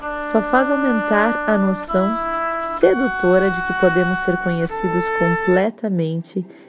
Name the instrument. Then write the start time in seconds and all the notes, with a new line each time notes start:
oboe
0.00 D4
1.87 E4
2.81 F#4
4.69 A4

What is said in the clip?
só faz aumentar a noção sedutora de que podemos ser conhecidos completamente